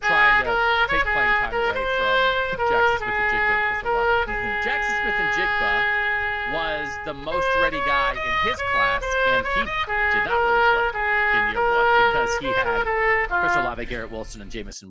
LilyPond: \new Staff \with { instrumentName = "oboe" } { \time 4/4 \tempo 4 = 140 gis'4 ais'4 cis''8 gis'4 ais'8 | c''2 ais'4 gis'4~ | gis'4 ais'4 gis'2~ | gis'1~ |
gis'4 c''4 cis''4 dis''4 | cis''4 c''4 cis''8 dis''8 gis'4 | ais'4. gis'4. ais'4~ | ais'4 c''8 ais'8 a'4 f'4 | }